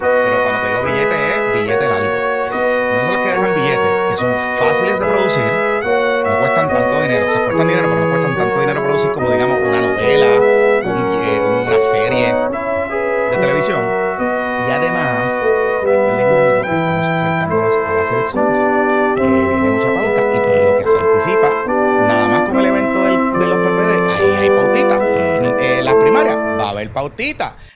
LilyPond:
<<
  \new Staff \with { instrumentName = "trumpet" } { \time 4/4 \tempo 4 = 72 dis''4 e''4 cis''4 dis''4 | cis''4 dis''4 e''4 fis''8 e''8 | dis''4 cis''2 dis''4~ | dis''8 e''8 fis''2 e''4~ |
e''4 dis''2 e''4 | g''4 c''4 d''4 e''4~ | e''4 c''4 d''4 e''4 | d''2 e''8 d''8 c''8 d''8 | }
  \new Staff \with { instrumentName = "horn" } { \time 4/4 b'2 cis''4 b'4 | ais'4 b'2 cis''4~ | cis''8 b'4. ais'8 gis'8 fis'4 | gis'4 ais'8 b'8 cis''4. b'8~ |
b'8 ais'8 b'2.~ | b'4 a'4 g'4. a'8 | b'4 a'4 g'8 f'8 e'4 | a'4 g'8 f'8 e'2 | }
  \new Staff \with { instrumentName = "trombone" } { \time 4/4 fis'4 gis'4 fis'2~ | fis'2 gis'4 fis'4~ | fis'8 gis'16 a'16 gis'4 fis'8 e'8 dis'8 cis'8 | b4 cis'4 fis'8 dis'8 e'8 gis'8 |
fis'2. b4 | e'2 d'4 c'4 | b4 e'4 d'4 c'4~ | c'4 b2 a4 | }
  \new Staff \with { instrumentName = "tuba" } { \time 4/4 b4 gis4 ais4 b4 | fis4 b8 ais8 gis4 ais4 | b4 e4 fis4 b8 ais8 | gis4 fis8 gis8 a8 b8 cis'4 |
fis4 b4. a8 g8 fis8 | e4 a4 b4 c'4 | gis4 a4 b4 c'4 | f4 g4 gis4 a4 | }
>>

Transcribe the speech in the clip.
Pero cuando te digo billete es billete largo. Y no son los que dejan billetes, que son fáciles de producir, no cuestan tanto dinero. O sea, cuestan dinero, pero no cuestan tanto dinero producir como, digamos, una novela, un, eh, una serie de televisión. Y además, recuerden algo que estamos acercándonos a las elecciones, que viene mucha pauta y por lo que se anticipa, nada más con el evento del- de los PPD, ahí hay pautita. Eh, las primarias, va a haber pautita.